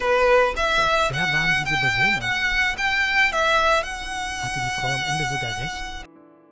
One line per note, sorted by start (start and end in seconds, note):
0.00 0.54 B4
0.56 1.11 E5
1.13 1.65 F#5
1.65 2.20 G5
2.20 2.75 F#5
2.77 3.32 G5
3.32 3.83 E5
3.83 6.03 F#5